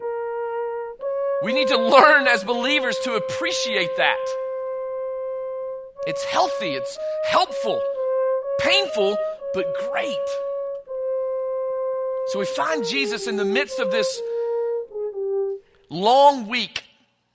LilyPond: \new Staff \with { instrumentName = "horn" } { \time 4/4 \tempo 4 = 123 ais'2 cis''4 c''4 | cis''4 c''2.~ | c''1~ | c''16 cis''2 dis''4 cis''8.~ |
cis''16 c''4 cis''4 dis''4 cis''8.~ | cis''2~ cis''16 c''4.~ c''16~ | c''2 ais'8 gis'8 g'4 | c''4 ais'4. gis'8 g'4 | }